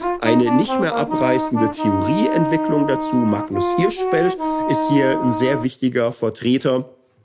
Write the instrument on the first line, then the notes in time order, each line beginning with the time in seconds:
saxophone
0.00 F4
0.23 D#4
0.43 D4
0.65 C4
0.87 A#3
1.07 D#4
1.51 D4
1.75 D#4
3.49 F4
3.93 F#4
4.35 D#4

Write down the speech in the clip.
eine nicht mehr abreißende Theorieentwicklung dazu. Magnus Hirschfeld ist hier ein sehr wichtiger Vertreter